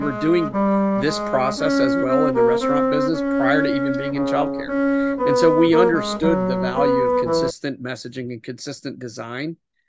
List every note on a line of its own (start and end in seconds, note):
0.00 0.51 G#3
0.52 1.04 G3
1.04 1.56 G#3
1.56 2.07 C#4
2.07 2.33 C4
2.34 2.59 A#3
2.59 3.11 C4
3.11 4.13 C#4
4.13 4.65 C#3
4.66 5.17 C#4
5.17 5.68 B3
5.71 5.92 A#3
5.92 6.17 G#3
6.22 6.73 F#3
6.73 7.24 B3
7.24 7.50 E3